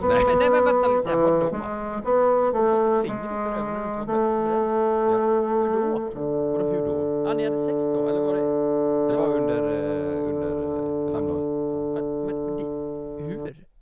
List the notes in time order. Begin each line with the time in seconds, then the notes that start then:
0.00 B3
1.04 E3
1.51 G#3
2.04 B3
2.52 A3
3.07 G#3
4.06 A3
6.14 D3